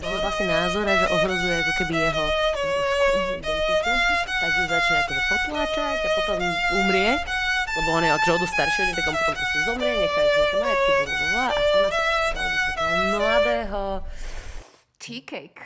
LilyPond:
\new Staff \with { instrumentName = "violin" } { \time 4/4 \tempo 4 = 141 dis''2 e''8 dis''8 fis''4~ | fis''8 e''8 dis''4 cis''2 | dis''4 f''4 fis''4 f''4 | fis''4 dis''2 f''4~ |
f''4 fis''4 a''2 | gis''4 fis''8 e''8 fis''4 d''4~ | d''4 cis''4 fis''4 d''4 | e''4 fis''4 e''4 d''4 | }